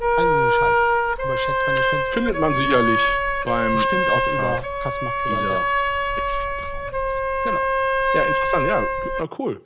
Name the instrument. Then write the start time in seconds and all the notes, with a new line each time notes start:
oboe
0.00 A#4
1.17 C5
2.33 C#5
3.45 C5
4.62 C#5
6.92 C5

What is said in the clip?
all mögliche Scheiß. Aber ich schätze mal, den du Findet man sicherlich beim bestimmt auch Podcast über Hass macht Gewalt. Dealer Ja. des Vertrauens. Genau, Ja, interessant. Ja, äh, cool.